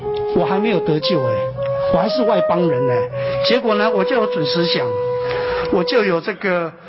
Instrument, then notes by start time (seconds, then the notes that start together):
horn
0.01 G#4
1.00 C5
1.54 C#5
2.07 D#5
2.57 B4
3.10 C#5
3.63 B4